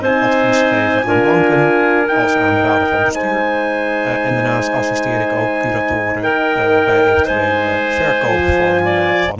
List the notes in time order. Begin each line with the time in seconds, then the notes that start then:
0.00 C4 D#4 C5 G#5
1.03 D4 F4 A#4
2.08 D#4 G5
3.13 G#3 C5 G#5
6.23 D#3 A#4 G5
7.25 G#3 C5 G#5
8.27 F3 F4
8.85 D5